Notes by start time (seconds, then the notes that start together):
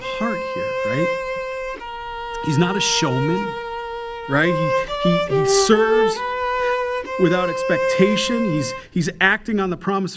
0.00 C5
1.79 A#4
4.42 C5
4.88 D5
5.29 G4
5.72 A4
6.15 B4
7.05 C5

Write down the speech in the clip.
heart here, right? He's not a showman, right? He, he, he serves without expectation. He's, he's acting on the promise